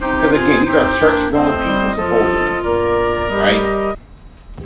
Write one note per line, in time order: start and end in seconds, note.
0.00 0.65 C3
0.00 0.31 D#4
0.00 0.33 G4
0.00 1.29 C5
0.31 0.64 F4
0.31 0.66 G#4
0.64 1.00 C4
0.64 0.97 D#4
0.64 1.32 G4
0.97 1.31 A#3
0.97 1.30 D4
1.30 1.64 A3
1.30 1.96 C4
1.30 1.96 C5
1.30 2.63 D#5
1.65 1.96 G3
1.96 2.62 F3
1.96 3.29 F4
1.96 2.62 A4
2.62 3.29 A#3
2.62 3.94 A#4
2.62 3.29 D5
3.29 3.95 G3
3.29 3.95 G4
3.29 3.95 D#5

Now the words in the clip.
Because again, these are church-going people supposedly, right?